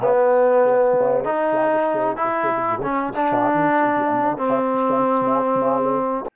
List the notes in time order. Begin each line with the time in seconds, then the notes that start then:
0.01 B3
1.24 D#4
2.16 E4
2.82 C#4
3.13 D4
4.37 C4